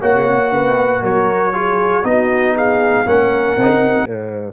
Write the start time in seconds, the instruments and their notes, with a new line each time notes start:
0.00 tuba A#3, trombone F#4, horn C#5, trumpet F#5
0.51 horn B4
1.01 tuba F#3, horn A#4, trumpet C#5
1.53 trombone F4, horn G#4
2.03 tuba B3, trombone D#4, horn F#4, trumpet D#5
2.55 horn G#4, trumpet F5
3.06 tuba A#3, trombone C#4, horn A#4, trumpet F#5
3.56 tuba C4, trombone D#4